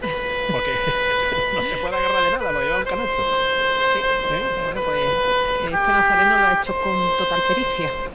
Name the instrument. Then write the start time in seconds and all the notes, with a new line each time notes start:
oboe
0.01 B4
1.90 C5
2.39 B4
2.85 C5
4.74 B4
5.71 G4
6.65 C5